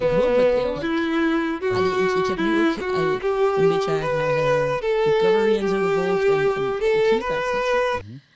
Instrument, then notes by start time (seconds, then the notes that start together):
violin
0.00 B3
0.81 E4
1.61 F#4
2.37 E4
2.80 F#4
3.21 G4
4.01 B4
4.81 A4
5.60 G4
6.80 A4
7.20 B4